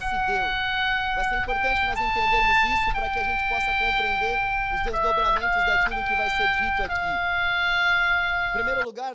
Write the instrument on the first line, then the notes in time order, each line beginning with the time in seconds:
oboe
0.00 F#5
1.48 G5
1.95 A5
2.94 G5
4.92 E5
5.40 F5
5.90 G5
6.89 F5